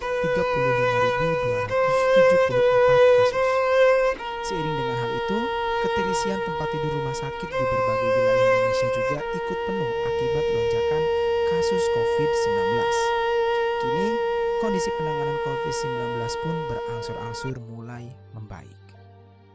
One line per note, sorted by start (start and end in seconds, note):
0.01 1.67 B4
1.69 2.50 C5
2.50 3.31 B4
3.31 4.15 C5
4.18 7.50 A#4
7.50 9.17 C5
9.17 17.50 A#4